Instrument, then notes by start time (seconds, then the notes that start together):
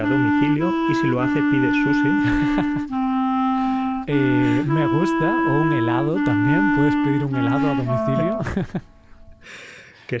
clarinet
0.00 D4
0.57 E4
1.16 D4
2.88 C4
4.07 D4
4.65 E4
6.11 D4
7.28 C#4
7.84 A3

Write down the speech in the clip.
a domicilio y si lo hace pide sushi. Eh, me gusta, o un helado también, puedes pedir un helado a domicilio. Que